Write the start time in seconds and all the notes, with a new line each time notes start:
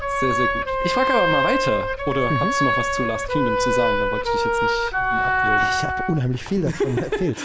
0.00 C#5
0.65 C5
1.98 C#5
3.28 B4
4.24 A#4
4.92 F#4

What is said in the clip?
Sehr, sehr gut. Ich frage aber mal weiter. Oder mhm. hast du noch was zu Last Kingdom zu sagen? Da wollte ich dich jetzt nicht abwürgen. Ich habe unheimlich viel davon erzählt.